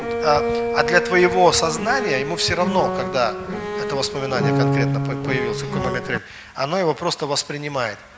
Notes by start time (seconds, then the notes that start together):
0.00 A#3
1.77 G#3
2.64 F#3
3.53 G#3
4.39 C#3
5.28 G#3
5.72 F#3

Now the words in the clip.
а, а для твоего сознания ему все равно, когда это воспоминание конкретно появилось, в какой момент времени, оно его просто воспринимает.